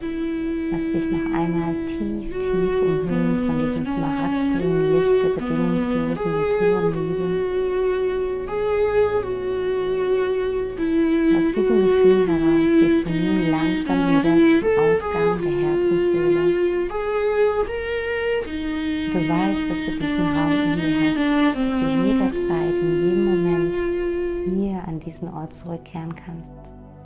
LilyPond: \new Staff \with { instrumentName = "viola" } { \time 4/4 \tempo 4 = 78 e'2. fis'4 | b4 cis'4 fis'4 b4 | gis'4 fis'2 gis'4 | fis'2 e'4 fis'4 |
e'4 dis'4 cis'8 e'8 a'8 gis'8 | f'2 gis'4 ais'4 | dis'2 d'4 dis'8 d'8 | c'4 f'2. | }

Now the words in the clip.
Lass dich noch einmal tief, tief umhüllen von diesem smaragdgrünen Licht der bedingungslosen und puren Liebe. Und aus diesem Gefühl heraus gehst du nun langsam wieder zum Ausgang der Herzenshöhle. Du weißt, dass du diesen Raum in dir hast, dass du jederzeit, in jedem Moment hier an diesen Ort zurückkehren kannst